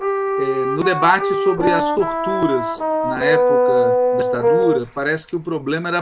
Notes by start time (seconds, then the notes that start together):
0.00 G4
0.81 F#4
1.18 G4
1.60 D4
1.99 E4
2.78 D#4
3.18 B3
4.41 A#3